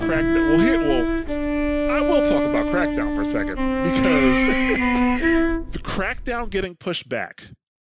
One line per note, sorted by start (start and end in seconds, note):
0.00 1.25 E4
1.26 3.55 D4
3.55 4.78 C4
4.78 5.20 B3
5.21 5.63 E4